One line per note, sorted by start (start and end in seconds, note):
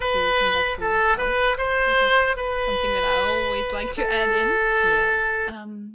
0.00 0.77 B4
0.81 1.17 A4
1.17 1.57 B4
1.57 2.36 C5
2.36 3.94 B4
3.96 5.52 A4